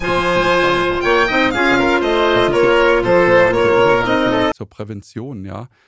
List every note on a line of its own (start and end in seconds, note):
0.00 1.01 F3
0.00 1.27 F4
0.00 1.03 C5
0.00 1.00 G#5
1.00 1.29 A#3
1.00 1.27 C#5
1.00 1.50 G5
1.27 1.54 C4
1.27 1.53 D#4
1.27 1.52 D#5
1.50 2.01 C#4
1.50 4.03 F4
1.50 1.78 G#4
1.50 2.00 F5
1.78 2.00 A#4
2.00 2.52 A3
2.00 2.50 C5
2.00 2.52 D#5
2.51 3.03 A#3
2.51 3.01 A#4
2.51 3.02 C#5
3.03 3.50 F3
3.03 3.54 A4
3.03 3.53 C5
3.50 4.01 A#3
3.50 4.31 A#4
3.50 4.03 C#5
4.03 4.52 C4
4.03 4.52 D#4
4.03 4.52 D#5
4.31 4.52 A4